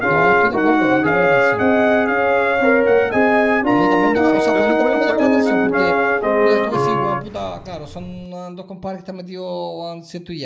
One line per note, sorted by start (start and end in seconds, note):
0.00 0.53 C#4
0.00 0.52 F4
0.00 0.51 G#4
0.00 0.52 F5
0.51 1.04 D#4
0.51 1.02 F#4
0.51 0.77 A#4
0.51 1.05 F#5
0.78 1.04 C5
1.02 1.56 C#4
1.02 2.57 G#4
1.02 1.56 C#5
1.02 1.57 F5
1.57 2.08 C4
1.57 2.07 D#5
1.57 2.07 F#5
2.07 2.59 C#4
2.07 3.09 C#5
2.07 2.84 F5
2.59 2.85 C4
2.59 3.12 A#4
2.85 3.12 A#3
2.85 3.11 F#5
3.09 3.62 C4
3.09 3.63 G#4
3.09 3.61 D#5
3.09 3.63 G#5
3.62 4.14 D4
3.62 4.15 F4
3.62 5.18 A#4
3.62 4.14 A#5
4.14 5.69 D#4
4.14 5.18 D#4
4.14 5.17 F#5
5.18 5.70 C4
5.18 7.25 G#4
5.18 5.44 G#5
5.45 5.71 F#5
5.69 6.21 C#4
5.69 6.22 C#4
5.69 6.22 F5
6.22 6.74 G#3
6.22 6.70 C4
6.22 6.73 D#5
6.70 7.26 C#3
6.70 7.22 F4
6.70 7.25 C#5